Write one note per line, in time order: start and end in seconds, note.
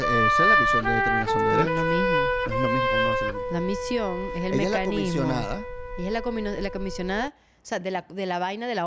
0.00 0.83 D5
0.83 1.24 G4
1.25 1.65 A4
1.65 2.48 B4
2.50 3.33 C5
3.33 7.28 B4